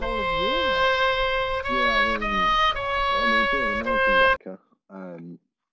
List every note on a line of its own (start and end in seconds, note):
0.01 1.63 C5
1.63 2.18 C#5
2.20 2.74 D#5
2.74 3.84 C#5
3.85 4.36 C5